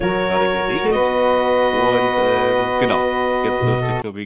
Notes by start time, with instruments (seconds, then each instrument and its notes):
0.00 tuba F#3, saxophone F#4, flute A#4, clarinet C#5
0.90 tuba B3, flute B4, clarinet D#5
3.61 tuba B2
3.81 flute A4